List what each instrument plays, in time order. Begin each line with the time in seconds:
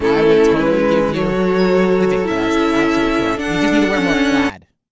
0.00 cello A3, viola C#4, violin E4 A4
0.58 cello G#3, violin B4
1.12 cello F#3, viola F#4, violin A4 C#5
2.24 cello C#4, viola E4, violin E5
3.37 viola D4, cello D4, violin F#5
3.95 viola C#4